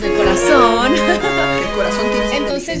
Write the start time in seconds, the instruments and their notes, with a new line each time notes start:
0.01 cello C#4, viola F4, violin G#4 C#5
0.19 cello C4
0.38 cello A#3, violin A#4
0.78 cello G#3, viola G#4, violin C5 D#5
1.19 cello C#3, violin C#5 F5
1.62 cello G#3, violin D#5
1.70 violin B4